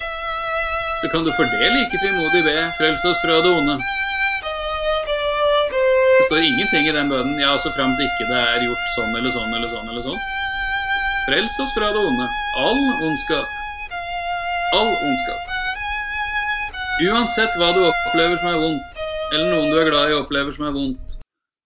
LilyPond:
\new Staff \with { instrumentName = "violin" } { \time 4/4 \tempo 4 = 95 e''2 f''4 g''4 | f''2 g''4 dis''4 | d''4 c''4 g''4 f''4~ | f''1 |
g''2 gis''2~ | gis''2 f''2~ | f''8 fis''8 gis''4. fis''8 f''4~ | f''2 dis''2 | }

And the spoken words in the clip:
så kan du for det like frimodig be 'Frels oss fra det onde'. Det står ingenting i den bønnen 'ja, så framt ikke det er gjort sånn eller sånn eller sånn'. eller sånn. Frels oss fra det onde. All ondskap. All ondskap. Uansett hva du opplever som er vondt, eller noen du er glad i opplever som er vondt,